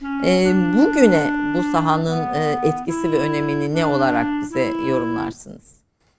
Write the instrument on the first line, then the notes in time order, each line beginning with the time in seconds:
clarinet
0.00 C#4
0.41 D4
2.06 B3
2.86 E4
3.71 D4
4.49 E4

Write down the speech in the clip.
E, bugüne bu sahanın e, etkisi ve önemini ne olarak bize yorumlarsınız?